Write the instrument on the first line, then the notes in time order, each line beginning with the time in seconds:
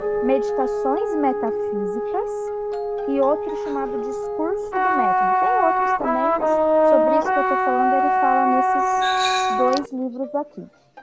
trombone
0.00 G#4
4.71 F#4
6.03 E4
6.41 D#4
7.25 F#4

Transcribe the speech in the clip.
Meditações Metafísicas e outro chamado Discurso do Método. Tem outros também, mas sobre isso que eu estou falando, ele fala nesses dois livros aqui.